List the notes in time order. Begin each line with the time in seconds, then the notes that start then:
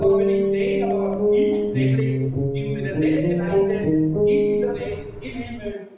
0.00 G3
1.17 G#3
1.74 C3
2.34 C#3
2.94 D#3
3.22 F3
3.51 G3
3.83 D#3
4.14 G#3